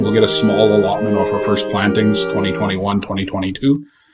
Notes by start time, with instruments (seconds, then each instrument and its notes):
0.00 tuba D#3, horn D#4, viola G4, clarinet A#4
0.92 tuba G#3, viola G#4, clarinet C5
1.37 tuba G3
1.83 tuba F3, horn C#4, viola G4, clarinet A#4
2.28 tuba E3